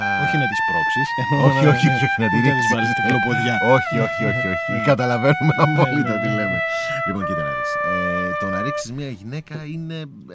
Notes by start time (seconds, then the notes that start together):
0.00 G5
0.52 A5
1.06 A#5
1.64 G5
2.21 A5
2.77 G5
3.29 F#5
3.85 E5
4.99 F#5
6.05 E5
7.20 D5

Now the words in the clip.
Όχι να της πρόξεις. όχι, όχι, όχι, να τη ρίξεις. Να την κλοποδιά. όχι, όχι, όχι, όχι. Ναι. Καταλαβαίνουμε ναι, απόλυτα ναι, τι λέμε. Λοιπόν, κοίτα να δεις. Ε, το να ρίξεις μια γυναίκα είναι